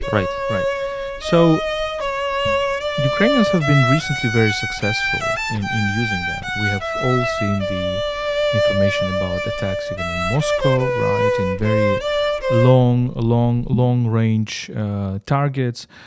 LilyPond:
\new Staff \with { instrumentName = "violin" } { \time 4/4 \tempo 4 = 150 cis''2. dis''4~ | dis''4 cis''2 d''4~ | d''4 e''4 fis''2 | g''4 e''8 a''8 g''2 |
fis''4 e''2 d''4~ | d''1~ | d''4 e''4 d''8 c''8 b'4~ | b'4 c''4 d''4 c''4 | }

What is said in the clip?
Right. Right. So Ukrainians have been recently very successful in, in using them. We have all seen the information about attacks even on Moscow, right? In very long, long, long range uh, targets.